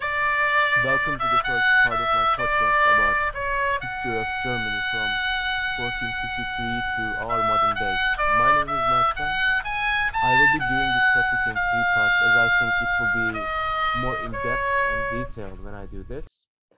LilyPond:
\new Staff \with { instrumentName = "oboe" } { \time 4/4 \tempo 4 = 126 d''2~ d''8 e''8 fis''4 | e''4 d''2 cis''4 | fis''1~ | fis''2.~ fis''16 e''8.~ |
e''16 fis''4 d''4 e''4 fis''8.~ | fis''16 gis''4 a''4 fis''4.~ fis''16~ | fis''16 f''2.~ f''8. | dis''2 cis''2 | }